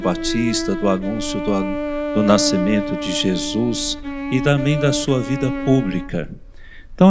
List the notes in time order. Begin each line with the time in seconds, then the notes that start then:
0.00 E4
1.00 D4
4.03 C#4
4.56 D4
5.08 C#4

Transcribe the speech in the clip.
Batista, do anúncio do, do nascimento de Jesus e também da sua vida pública. Então,